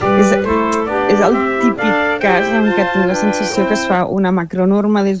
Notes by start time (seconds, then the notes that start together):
0.00 G3 G4 B4 D5
0.43 A3 E4 A4 C5
0.85 B3 D4 G4 D5
1.29 C4 E5
1.56 E4
1.76 D4 A4 D5 F5
2.19 E4 G4 C5 G5
2.62 F4 A5
3.08 D4 B4 G5
3.52 C4 E4 C5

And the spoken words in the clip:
És, és el típic cas en què tinc la sensació que es fa una macronorma des